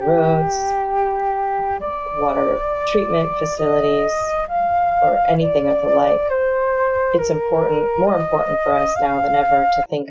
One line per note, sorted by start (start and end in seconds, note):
0.00 1.79 G4
1.80 3.57 D5
3.57 4.46 D#5
4.48 5.37 F5
5.40 6.29 D5
6.29 7.18 C5
7.18 8.06 A#4
8.06 8.95 D#5
8.95 9.85 F5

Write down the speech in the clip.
roads, water treatment facilities, or anything of the like, it's important, more important for us now than ever to think